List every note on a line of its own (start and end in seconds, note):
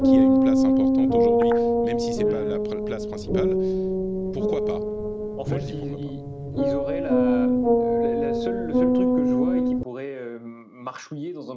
0.00 1.09 C4
1.10 2.16 A#3
2.16 3.25 G#3
3.31 4.38 F#3
4.38 5.46 G#3
5.46 6.56 C#3
6.57 7.08 C#4
7.08 7.63 B3
7.63 8.72 A#3
8.72 9.81 B3